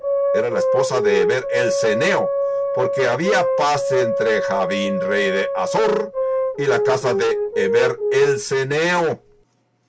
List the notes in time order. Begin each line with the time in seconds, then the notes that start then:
0.00 C#5
0.48 C5
0.90 G#4
1.40 C#5
3.22 C5
3.70 C#5
6.13 C5
6.54 G#4
7.01 G4
7.26 G#4
7.52 A#4
7.97 G#4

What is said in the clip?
era la esposa de Eber el Ceneo, porque había paz entre Javín, rey de Azor, y la casa de Eber el Ceneo.